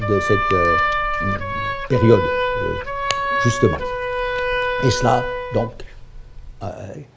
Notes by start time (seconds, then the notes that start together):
0.00 D5
1.39 C#5
1.90 B4
2.85 C#5
3.79 B4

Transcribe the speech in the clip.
de cette euh, période, euh, justement. Et cela, donc, euh,